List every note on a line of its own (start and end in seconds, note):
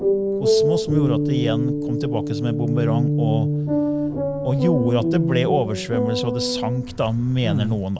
0.00 0.41 G3
0.41 0.86 A3
0.88 3.66 D3
3.66 4.11 D4
4.15 4.59 C#4
4.59 5.00 B3
5.00 5.45 E3
5.45 5.89 F#3
5.91 6.81 B3